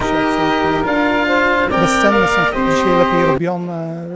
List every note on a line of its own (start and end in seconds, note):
0.00 0.85 D#4
0.00 0.83 G4
0.00 1.27 A#4
0.00 0.84 D#5
0.83 1.69 D4
0.83 1.68 F4
0.83 1.71 F5
1.27 1.69 C5
1.69 2.12 C4
1.69 2.52 A#4
1.69 2.53 D5
1.69 2.11 G5
2.11 2.54 A#3
2.11 2.51 F5
2.51 3.38 C4
2.51 3.36 G4
2.51 3.37 C5
2.51 3.35 D#5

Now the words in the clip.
się absolutnie bezcenne, są dzisiaj lepiej robione,